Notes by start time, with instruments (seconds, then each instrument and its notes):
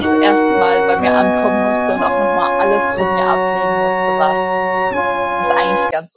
0.00 tuba D#4, trombone F#4, horn A#4, trumpet F#5
0.49 tuba C#4
0.99 tuba B3, horn D#5, trumpet G#5
1.95 tuba C#4, trombone F4, horn C#5
2.95 tuba F#3, trombone F#4, trumpet A#5
4.90 tuba C#4, trombone F4, trumpet G#5
5.42 horn B4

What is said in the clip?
ich erstmal bei mir ankommen musste und auch nochmal alles von mir ablegen musste, was, was eigentlich ganz